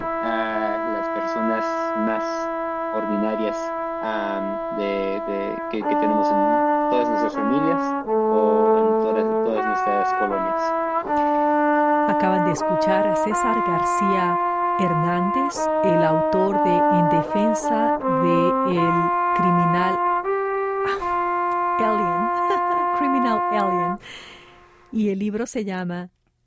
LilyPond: \new Staff \with { instrumentName = "trombone" } { \time 4/4 \tempo 4 = 80 e'1~ | e'2.~ e'8. d'16~ | d'4.~ d'16 cis'4 a4~ a16~ | a8. fis'4 e'4 d'4~ d'16~ |
d'8. dis'4 f'2~ f'16~ | f'8. dis'4~ dis'16 d'4 dis'8 d'8 | c'4 f'2 g'4 | f'1 | }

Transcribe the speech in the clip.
a las personas más ordinarias de, que, tenemos en todas nuestras familias o en todas, todas nuestras colonias. Acaban de escuchar a César García Hernández, el autor de En defensa del el criminal alien, criminal alien, y el libro se llama